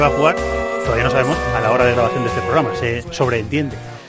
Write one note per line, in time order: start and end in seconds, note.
0.00 0.95 A#3
0.00 0.96 G4
0.00 0.97 C#5
0.00 0.97 E5
0.96 1.44 B3
0.96 2.87 F#4
0.96 2.41 B4
0.96 1.92 D5
1.44 1.92 B2
1.93 2.89 F#3
1.93 2.88 C#5
2.41 2.89 A#4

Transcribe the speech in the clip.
va a jugar, todavía no sabemos a la hora de grabación de este programa, se sobreentiende.